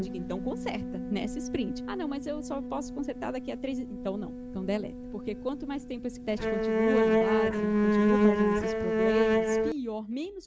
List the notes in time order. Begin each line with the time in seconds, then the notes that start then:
0.00 B3
6.40 A3
7.51 G#3
8.62 A3